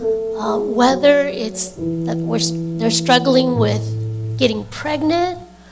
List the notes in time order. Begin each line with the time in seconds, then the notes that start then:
0.00 A3
0.42 G#3
0.88 F#3
1.78 E3
3.54 A2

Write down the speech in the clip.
uh, whether it's that they're struggling with getting pregnant